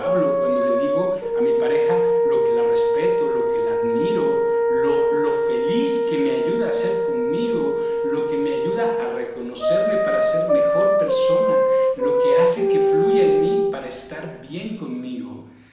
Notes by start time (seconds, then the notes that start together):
0.00 C#5
1.22 A#4
9.59 D#5
10.48 D5
11.07 C5
11.98 B4
12.57 G4